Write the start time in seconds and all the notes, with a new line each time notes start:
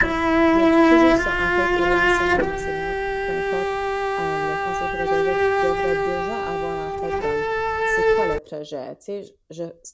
0.01 E4
1.18 F4
2.40 G4
7.21 A4